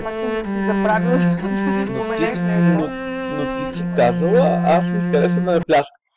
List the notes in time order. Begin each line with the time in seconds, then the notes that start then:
0.00 A3
0.44 G3
0.90 F3
1.40 G3
1.87 A3
2.33 F3
2.79 C4
3.73 F3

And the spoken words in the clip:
Това, че си забравил да, да си споменеш нещо. но, но ти си казала, аз ми харесва да ме пляскат.